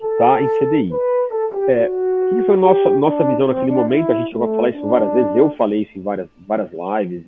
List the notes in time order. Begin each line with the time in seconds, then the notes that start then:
0.00 A4
0.90 B4
1.30 A4
1.52 G4
1.76 F#4
2.60 G4
3.02 D4
3.47 C4
3.68 D4
3.88 E4
4.32 A3
4.73 D4